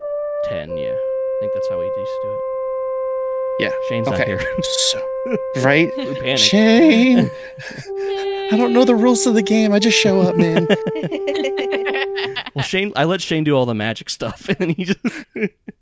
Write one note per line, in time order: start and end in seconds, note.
0.00 0.65 D5
0.67 7.85 C5
7.85 9.77 G4
9.77 11.07 A4
11.07 12.37 G4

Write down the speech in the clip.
ten. Yeah, I think that's how we used to do it. Yeah. Shane's not Okay. here. So right? we panicked. Shane. I don't know the rules of the game. I just show up, man. Well, Shane, I let Shane do all the magic stuff, and then he just.